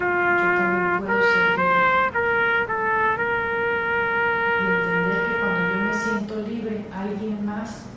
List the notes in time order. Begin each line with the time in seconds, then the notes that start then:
0.00 F4
1.08 A#4
1.57 C5
2.14 A#4
2.68 A4
3.17 A#4